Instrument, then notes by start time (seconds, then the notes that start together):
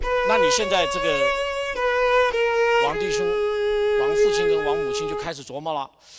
violin
0.03 B4
0.59 C#5
1.75 B4
2.31 A#4
2.91 G#4